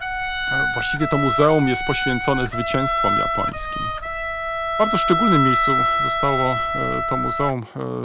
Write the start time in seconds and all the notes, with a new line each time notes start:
0.00 F#5
0.99 E5
1.47 F#5
2.51 E5
3.52 D#5
4.01 E5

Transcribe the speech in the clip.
E, Właściwie to muzeum jest poświęcone zwycięstwom japońskim. W bardzo szczególnym miejscu zostało e, to muzeum